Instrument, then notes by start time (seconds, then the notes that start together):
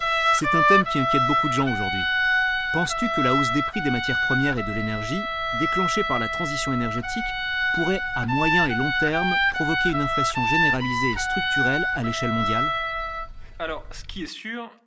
oboe
0.00 E5
0.43 D5
0.84 E5
1.66 F#5
2.89 E5
3.73 F#5
4.56 E5
7.02 F#5
8.28 A5
8.69 F#5
9.12 G5
9.53 F#5
9.92 E5
10.34 A5
10.79 B5
11.16 F#5
12.03 E5